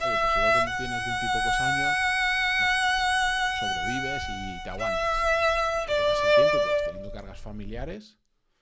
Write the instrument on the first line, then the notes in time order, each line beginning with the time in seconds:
violin
0.00 E5
0.66 F#5
4.79 E5
5.87 D5